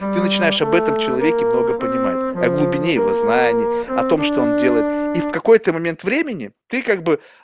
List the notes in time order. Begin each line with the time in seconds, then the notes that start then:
0.00 G3
0.60 A3
1.19 A#3
1.78 C4
2.34 F3
2.95 A#3
3.87 C4
4.16 D4